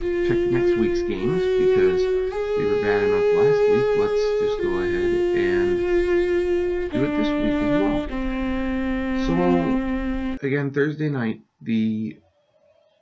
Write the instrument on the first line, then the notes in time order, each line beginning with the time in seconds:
viola
0.01 F4
1.16 F#4
2.31 G#4
4.59 F4
6.91 D4
8.09 C4